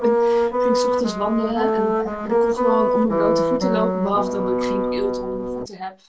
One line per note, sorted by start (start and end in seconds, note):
0.00 0.51 A#3
0.51 1.02 B3
1.02 1.54 G#3
1.54 2.04 A3
2.04 2.29 G#3
2.29 2.54 A#3
2.55 3.06 B3
3.08 3.59 E3
3.59 4.10 F#3
4.11 5.65 B2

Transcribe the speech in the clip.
En ging s ochtends wandelen. En, en ik kon gewoon op mijn blote voeten lopen. Behalve dan dat ik geen eelt onder mijn voeten heb.